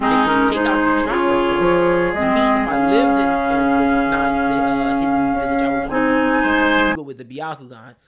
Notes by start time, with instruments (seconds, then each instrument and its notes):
0.00 bassoon G#3, clarinet C4, oboe D#4, flute G#4
0.26 clarinet C#4, flute A#4
0.51 clarinet D#4, oboe G#4, flute C5
1.04 bassoon C#3, clarinet F4, flute C#5
1.59 bassoon F3
2.13 bassoon G#3, clarinet C4, flute D#5
2.68 bassoon C#3, clarinet C#4, flute F5
5.32 bassoon C#4
5.89 bassoon C4, clarinet D#4, flute G#5
6.41 bassoon G#3, oboe C5